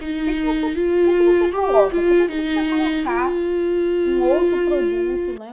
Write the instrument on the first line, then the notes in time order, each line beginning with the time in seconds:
viola
0.00 D#4
0.75 F4
1.52 G4
1.92 F4
2.28 D#4
3.06 F4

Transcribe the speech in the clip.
o que que você, que que você coloca? Como é que você vai colocar um outro produto, né?